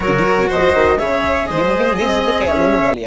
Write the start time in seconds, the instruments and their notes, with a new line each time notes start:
0.00 bassoon F#3, cello F#4, violin A#4, flute C#5
0.48 bassoon F3, violin C5, flute D#5
0.74 bassoon D#3
0.98 bassoon C#3, cello G#4, violin C#5, flute E5
1.46 bassoon G#3, violin C5, flute D#5
1.95 bassoon C4, violin D#5
2.45 bassoon C#4, violin C#5, flute E5